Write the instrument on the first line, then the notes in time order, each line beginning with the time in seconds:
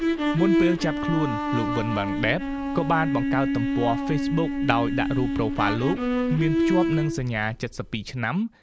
viola
0.00 E4
0.17 D4
0.37 E4
0.80 D4
2.37 C#4
5.57 D4
5.80 C#4
5.97 B3
6.38 E4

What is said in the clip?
មុនពេលចាប់ខ្លួនលោកវិនវ៉ាងដែប ក៏បានបង្កើតទំព័រ Facebook ដោយដាក់រូប profile លោក មានភ្ជាប់នឹងសញ្ញា 72ឆ្នាំ